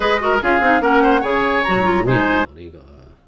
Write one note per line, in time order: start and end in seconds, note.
0.00 0.41 G#3
0.00 0.18 G#4
0.00 0.20 B4
0.00 0.41 D#5
0.19 0.40 F#4
0.19 0.42 A#4
0.41 0.60 C#4
0.41 0.62 F4
0.41 0.82 G#4
0.41 0.82 F5
0.60 0.81 C4
0.60 0.80 D#4
0.80 1.22 A#3
0.80 1.21 C#4
0.80 1.02 A#4
0.80 1.23 F#5
1.02 1.21 C5
1.21 1.63 C#3
1.21 1.63 G#4
1.21 2.03 C#5
1.21 1.64 G#5
1.64 2.04 F#3
1.64 1.83 F#4
1.64 2.05 A#5
1.83 2.03 F4
2.04 2.45 G#3
2.04 2.45 D#4
2.04 2.45 C5
2.04 2.45 G#5